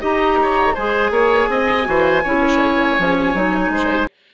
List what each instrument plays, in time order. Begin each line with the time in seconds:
0.00 bassoon D#4, clarinet G4, oboe D#5, flute A#5
0.42 oboe C#5
0.74 bassoon G#3, clarinet G#4, oboe C5, flute G#5
1.10 bassoon A#3, oboe C#5
1.48 bassoon C4, oboe D#5
1.84 bassoon E3, clarinet F#4, oboe C5
2.23 bassoon C#4, clarinet E4, oboe C#5
2.98 bassoon F3, clarinet C#4
3.33 bassoon F#3, clarinet D#4
3.69 bassoon G#3, oboe C5